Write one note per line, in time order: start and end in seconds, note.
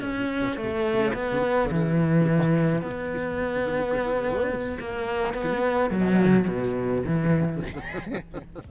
0.00 0.56 C#4
0.56 1.12 A3
1.13 1.69 B3
1.70 2.81 E3
2.81 4.78 B3
4.79 5.33 A#3
5.33 5.90 B3
5.90 6.46 F#3
6.47 7.03 B2
7.05 7.61 E3